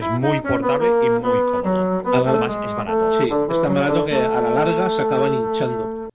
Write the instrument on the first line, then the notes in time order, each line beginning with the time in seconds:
bassoon
0.00 E4
0.22 D#4
0.43 C#4
0.61 B3
0.79 A#3
1.22 B3
1.63 F#3
2.03 B3
2.25 A3
2.46 G#3
2.86 A3
3.29 D3
3.47 E3
3.67 F#3
3.86 D3
4.10 A3